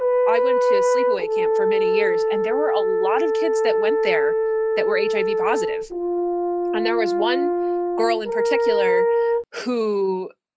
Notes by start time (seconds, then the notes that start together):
0.00 B4
1.19 A4
5.90 F4
8.25 A#4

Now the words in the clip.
i went to sleepaway camp for many years and there were a lot of kids that went there that were hiv positive. and there was one girl in particular who